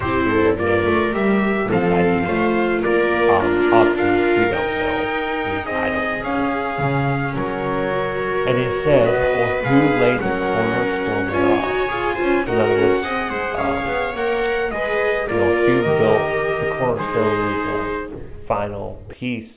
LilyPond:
<<
  \new Staff \with { instrumentName = "trumpet" } { \time 4/4 \tempo 4 = 106 c''4 d''4 e''4 f''4~ | f''4 d''4 ais'4 f''4 | g''2 dis''4 f''4~ | f''4 cis''2. |
dis''4 f''4 fis''2 | gis''2 fis''2 | f''4 fis''4 dis''4 d''4 | dis''2 c''2 | }
  \new Staff \with { instrumentName = "viola" } { \time 4/4 g'8 a'8 ais'2 a'4 | c''4 ais'4 f'4 ais'4~ | ais'2 gis'2~ | gis'4 ais'2. |
b'2 ais'2 | cis''4. c''8 ais'4 dis''8 c''8 | cis''2 b'4 ais'4~ | ais'2 gis'2 | }
  \new Staff \with { instrumentName = "viola" } { \time 4/4 e'4 f'4 g'4 c'4 | f'2 d'4 f'4 | dis'2. cis'4~ | cis'2 fis'2~ |
fis'4 gis'4 cis'2 | f'8 fis'8 gis'8 f'8 fis'4 gis'4~ | gis'4 ais'4 gis'4 f'4 | g'2 dis'2 | }
  \new Staff \with { instrumentName = "double bass" } { \time 4/4 c'4 ais8 a8 g4 f4 | a4 ais2 d'4 | dis'2 c'4 cis'4 | cis4 fis2. |
b4 gis4 fis2 | cis'8 dis'8 f'8 cis'8 dis'8 cis'8 c'8 gis8 | cis'8 b8 ais4 gis4 ais4 | dis2 gis2 | }
>>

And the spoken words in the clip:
screw them in? This idea. Um, obviously, we don't know. At least I don't know. And it says, or who laid the cornerstone thereof? In other words, um, you know, who built the cornerstone is a final piece